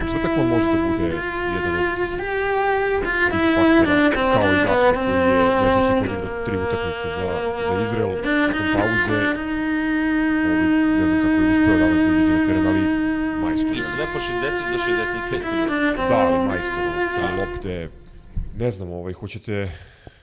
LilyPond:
\new Staff \with { instrumentName = "cello" } { \time 4/4 \tempo 4 = 109 e'2 f'2 | g'4. f'8 e'4 d'8 c'8 | d'8 b8 c'2 ais4~ | ais2. d'8 dis'8 |
f'8 d'8 dis'2.~ | dis'1~ | dis'4 f'2. | e'8 d'8 c'4 f'2 | }